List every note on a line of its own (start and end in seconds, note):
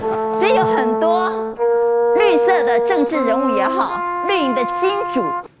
0.00 1.56 A3
1.56 3.11 A#3
3.11 3.88 C4
3.88 5.44 F4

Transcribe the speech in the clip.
所以有很多绿色的政治人物也好，绿营的金主